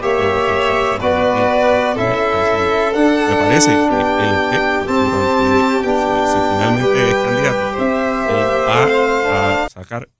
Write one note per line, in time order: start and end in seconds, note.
0.00 0.98 A#3
0.00 0.97 G4
0.00 0.99 C#5
0.00 0.99 E5
0.99 1.98 B3
0.99 1.96 F#4
0.99 1.94 B4
0.99 1.97 D5
1.94 2.94 C#4
1.94 2.93 E4
1.94 3.87 A4
1.94 2.93 E5
2.93 3.89 D4
2.93 4.85 D4
2.93 3.89 F#5
3.89 4.86 B3
3.89 6.79 G4
3.89 4.87 G5
4.85 5.82 C4
4.85 5.83 C4
4.85 5.82 A5
5.82 6.79 B3
5.82 6.79 D4
5.82 7.76 G5
6.79 7.76 G3
6.79 8.74 G4
6.79 7.72 B4
7.72 8.26 C4
7.72 9.66 C5
7.78 8.74 E5
8.26 8.72 A#3
8.72 9.68 A3
8.72 9.22 C4
8.72 9.68 F5
9.22 9.68 D4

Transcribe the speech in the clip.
pico de votos y le sacó sobre diez mil votos a, a ese nivel. Me parece que el efecto durante, si, si finalmente es candidato, él va a sacar